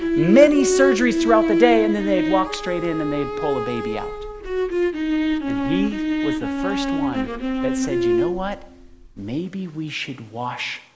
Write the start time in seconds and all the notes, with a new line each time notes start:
0.00 E4
0.51 F#4
0.98 E4
1.97 D#4
2.45 G#4
4.44 F#4
4.69 F4
4.93 D#4
5.40 C#4
5.92 D#4
6.40 C#4
7.12 C4
7.26 A#3
7.39 C4
7.88 F4